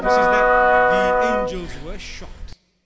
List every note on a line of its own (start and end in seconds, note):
0.00 1.51 B3
0.00 1.52 B3
0.00 1.52 F#4
0.00 1.50 D#5